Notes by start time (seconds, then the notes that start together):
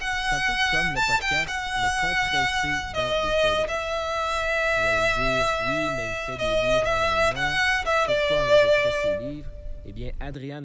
0.00 F#5
0.95 A5
1.21 G5
1.47 F#5
2.93 D#5
3.68 E5
6.38 D#5
6.85 E5
7.35 F#5
7.85 E5
8.07 D5